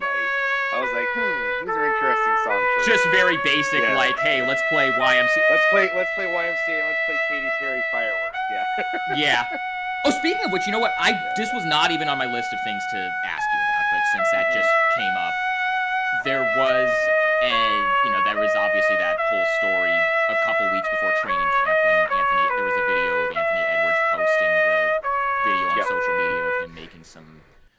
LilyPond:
\new Staff \with { instrumentName = "trumpet" } { \time 4/4 \tempo 4 = 72 cis''4 b'4 a'4 b'4 | cis''4 e''4 dis''4 e''4~ | e''2 fis''2~ | fis''1 |
gis''4 e''4 fis''4. e''8 | dis''4 cis''4 dis''4 e''4~ | e''4 dis''8 cis''8 dis''8 cis''8 b'4 | e''4 dis''4 cis''4 b'4 | }